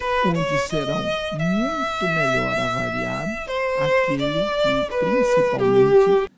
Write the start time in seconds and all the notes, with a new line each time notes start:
0.00 B4
0.34 C#5
0.69 D#5
1.38 E5
3.47 C5
4.19 D5
4.91 B4
5.58 G4